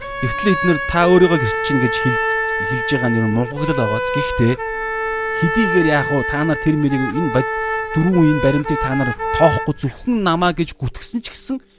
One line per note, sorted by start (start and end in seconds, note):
0.00 0.99 C#5
0.99 3.54 A4
3.56 4.57 B4
4.57 6.86 A4
6.88 7.13 G#4
7.13 8.12 A4
8.12 8.63 B4
8.64 8.89 A4
8.89 9.15 G#4
9.18 9.69 A4